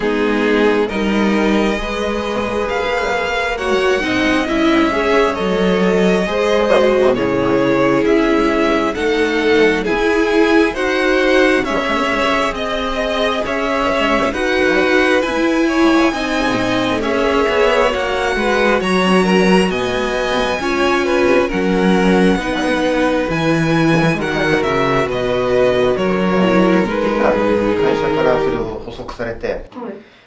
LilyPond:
<<
  \new Staff \with { instrumentName = "violin" } { \time 4/4 \tempo 4 = 67 gis'4 dis''2 f''4 | fis''4 e''4 dis''2 | cis''4 e''4 fis''4 gis''4 | fis''4 e''4 dis''4 e''4 |
fis''4 gis''2 e''4 | fis''4 ais''4 gis''2 | fis''2 gis''4 fis''8 e''8 | dis''4 cis''4 b'4 ais'4 | }
  \new Staff \with { instrumentName = "violin" } { \time 4/4 dis'4 ais'4 b'2 | cis''8 dis''4 cis''4. c''4 | gis'2 a'4 gis'4 | c''4 cis''4 dis''4 cis''4 |
b'4. cis''8 dis''4 cis''4~ | cis''8 b'8 cis''8 ais'8 dis''4 cis''8 b'8 | ais'4 b'2 ais'4 | b'4 ais'4. gis'4 g'8 | }
  \new Staff \with { instrumentName = "viola" } { \time 4/4 b4 dis'4 gis'2 | fis'8 dis'8 e'8 gis'8 a'4 gis'8 fis'8 | e'2 dis'4 e'4 | fis'4 gis'2. |
fis'4 e'4 dis'4 gis'4 | fis'2. f'4 | cis'4 dis'4 e'4 fis'4~ | fis'4. e'8 dis'2 | }
  \new Staff \with { instrumentName = "cello" } { \time 4/4 gis4 g4 gis4 ais4~ | ais8 c'8 cis'4 fis4 gis4 | cis4 cis'4 a4 e'4 | dis'4 cis'4 c'4 cis'4 |
dis'4 e'4 c'4 cis'8 b8 | ais8 gis8 fis4 b4 cis'4 | fis4 b4 e4 dis8 cis8 | b,4 fis4 gis8 gis,8 dis4 | }
>>